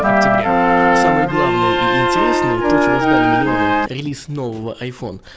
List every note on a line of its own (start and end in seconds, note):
0.00 0.44 G3
0.00 0.43 A#3
0.00 0.42 G4
0.00 0.43 E5
0.42 1.73 F3
0.42 1.28 C4
0.42 1.27 A4
0.42 1.29 F5
1.27 2.99 F4
1.27 2.55 C5
1.27 2.58 A5
1.75 2.13 F4
2.13 2.56 D#4
2.58 3.00 D4
2.58 3.45 A#4
2.58 3.01 G#5
3.00 3.43 D#4
3.00 3.86 D#4
3.00 3.43 G5
3.45 3.86 G#3
3.45 3.86 C5
3.45 3.86 G#5